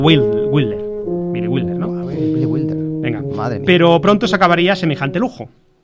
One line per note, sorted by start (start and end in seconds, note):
0.02 1.05 G#3
1.05 2.11 F3
2.12 3.16 D#3
3.16 4.22 C#3
4.22 5.28 F#3